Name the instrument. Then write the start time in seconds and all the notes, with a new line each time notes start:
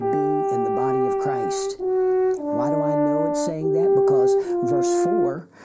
horn
0.00 G4
1.79 F#4
2.37 D4
3.60 G4
4.44 F4